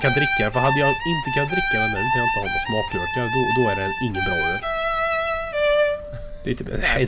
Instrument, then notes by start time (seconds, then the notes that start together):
violin
0.00 G5
0.53 A5
1.00 A#5
1.24 A5
1.49 G5
1.95 A5
2.44 G5
2.65 A#5
2.90 A5
4.13 G5
4.62 E5
5.52 D5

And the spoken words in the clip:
kan dricka den. För hade jag inte kunnat dricka den nu när jag inte har någon smaklökar, då, då är den ingen bra öl. Det är typ en, en